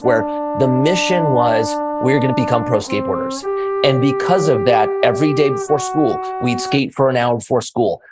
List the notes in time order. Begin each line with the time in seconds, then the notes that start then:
0.00 D4
2.86 C4
3.42 G4
5.68 F#4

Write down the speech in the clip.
where the mission was we're going to become pro skateboarders. And because of that, every day before school, we'd skate for an hour before school.